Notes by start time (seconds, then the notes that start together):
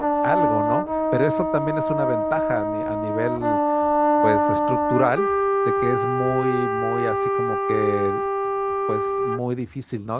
0.00 D4
0.85 D#4
3.40 D4
5.12 G4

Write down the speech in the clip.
algo, ¿no? Pero eso también es una ventaja a nivel, pues, estructural, de que es muy, muy así como que, pues, muy difícil, ¿no?